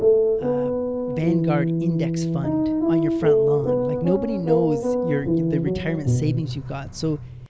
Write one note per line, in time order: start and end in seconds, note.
0.00 0.40 A3
0.42 1.22 B3
1.22 2.43 E3
2.43 2.81 D#4
2.81 3.21 E4
3.22 3.62 A3
3.64 4.04 B3
4.04 4.44 C#4
4.46 4.82 A#3
4.82 5.22 B3
5.25 5.64 E3
5.64 6.04 F#3
6.05 6.45 B2